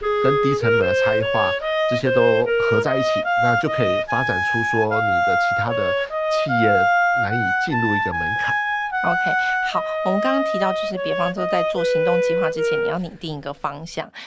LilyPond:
\new Staff \with { instrumentName = "clarinet" } { \time 4/4 \tempo 4 = 148 gis'4. ais'8 c''4 cis''4 | dis''4 c''4 ais'4 dis''4 | f''4 dis''4 gis''2 | f''2 cis''4 dis''4 |
f''2 fis''4 a''4 | gis''2 fis''2 | dis''2. cis''4 | dis''4 b'2 ais'4 | }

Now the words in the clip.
跟低成本的差异化这些都合在一起，那就可以发展出说你的其他的企业难以进入一个门槛。OK，好，我们刚刚提到，就是比方说在做行动计划之前，你要拟定一个方向。